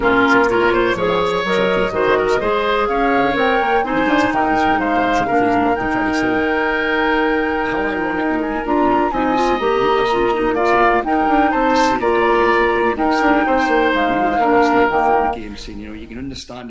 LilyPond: <<
  \new Staff \with { instrumentName = "flute" } { \time 4/4 \tempo 4 = 125 ais'4 cis''2 dis''4~ | dis''2 f''4 g''4 | gis''4 g''4 f''2 | g''1~ |
g''4. gis''8 ais''4 gis''4 | ais''2 f''4 g''4 | a''4 ais''2 g''4~ | g''4 f''2 g''4 | }
  \new Staff \with { instrumentName = "oboe" } { \time 4/4 f'4 ais'8 c''8 cis''2 | c''8 ais'8 c''4 cis''2 | c''4 ais'4 c''4 ais'4~ | ais'1~ |
ais'2. dis''4~ | dis''2 d''4 ais'4 | c''4 d''2 ais'4 | c''2 ais'2 | }
  \new Staff \with { instrumentName = "clarinet" } { \time 4/4 cis'4 f'4 gis'4 ais'4 | fis'4 gis'2 ais'4 | dis'2. d'4 | dis'1~ |
dis'2 f'4 dis'8 f'8 | g'4 f'8 dis'8 f'4 dis'4~ | dis'4 f'2 dis'4~ | dis'2 d'4 ais4 | }
  \new Staff \with { instrumentName = "bassoon" } { \time 4/4 ais2 f4 fis4 | dis4 gis4 cis'4 c'8 ais8 | c'8 d'8 dis'4 gis4 ais4 | dis1~ |
dis4 dis'4 d'4 c'4 | ais2. dis'8 d'8 | c'4 ais2 dis'8 d'8 | c'8 ais8 gis4 ais4 dis4 | }
>>